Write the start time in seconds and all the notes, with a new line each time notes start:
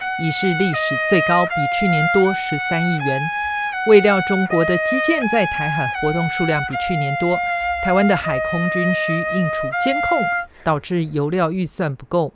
0.00 F#5
0.73 D#5
1.50 F5
2.24 F#5
2.99 G#5
3.73 F#5
4.49 D#5
5.21 G#5
5.94 F#5
6.72 F5
8.23 D#5
9.71 F5